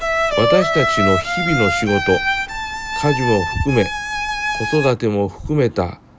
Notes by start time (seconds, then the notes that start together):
0.00 E5
0.30 D5
0.61 E5
1.23 F5
1.86 G5
2.48 A5
3.68 G#5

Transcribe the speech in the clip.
私たちの日々の仕事家事も含め子育ても含めた